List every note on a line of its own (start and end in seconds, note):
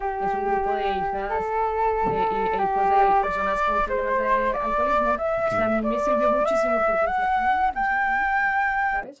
0.00 1.29 G4
1.29 2.58 A4
2.58 3.22 G4
3.22 3.87 D5
3.88 4.52 C5
4.52 5.17 D5
5.17 5.82 E5
5.83 6.45 D5
6.45 7.06 E5
7.06 7.71 F#5
7.74 9.03 G5